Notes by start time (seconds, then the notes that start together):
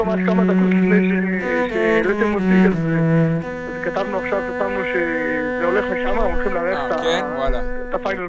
0.03 F#3
1.41 B3
1.70 A3
2.05 G#3
2.37 F#3
2.73 E3
3.42 B3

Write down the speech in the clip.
ממש כמה דקות לפני שהעליתם אותי, אז, אה, אז כתבנו עכשיו, פרסמנו שזה הולך לשם, הם הולכים לארח אה, את, כן? את הפיינל